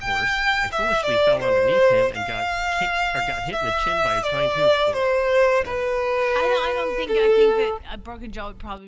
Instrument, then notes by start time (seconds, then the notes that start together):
violin
0.00 G5
0.72 E5
1.02 D5
1.41 C5
2.14 F5
3.52 E5
4.23 D5
4.93 C5
5.65 B4
7.07 A4